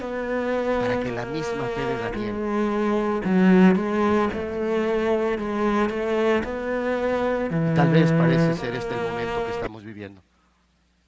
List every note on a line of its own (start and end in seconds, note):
0.00 1.06 B3
1.06 2.13 A#3
2.14 3.21 G#3
3.24 3.75 F#3
3.75 4.29 G#3
4.32 5.38 A3
5.38 5.89 G#3
5.89 6.42 A3
6.43 7.50 B3
7.50 8.56 E3
8.56 9.63 A#3